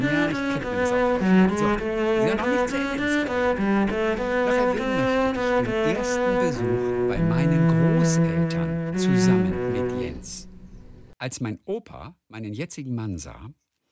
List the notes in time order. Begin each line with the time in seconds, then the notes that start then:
0.00 D4
0.31 C#4
0.63 B3
1.20 F#3
1.49 G#3
1.79 A3
2.39 B3
2.69 C#4
2.98 D4
3.27 B3
3.57 G3
3.90 A3
4.17 B3
4.78 C4
5.35 B3
5.65 A3
5.95 B3
6.56 B2
7.15 E3
8.93 F#3
9.50 B2